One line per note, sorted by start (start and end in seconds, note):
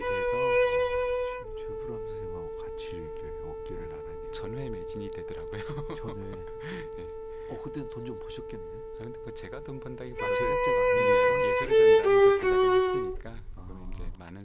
0.00 1.43 B4
1.43 10.19 A4
10.19 11.65 B4
11.69 12.04 A4
12.04 12.41 G4
12.42 13.15 F#4